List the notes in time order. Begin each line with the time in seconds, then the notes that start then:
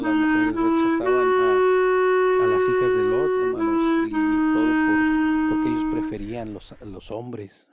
0.00 D#4
0.52 E4
1.02 F#4
3.55 E4
4.10 D#4